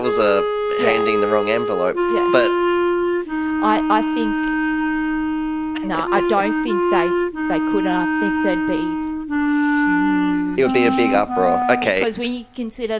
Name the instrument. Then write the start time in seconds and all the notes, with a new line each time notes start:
clarinet
0.00 G#4
1.93 F4
3.25 D#4
6.03 F4
6.39 D#4
6.66 F4
7.32 D#4
9.27 D4
10.59 C4
11.25 B3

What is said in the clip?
was a handing the wrong envelope. Yeah. but I, I think. No, I don't think they they could, and I think there'd be huge. It would be a big uproar. Okay. because when you consider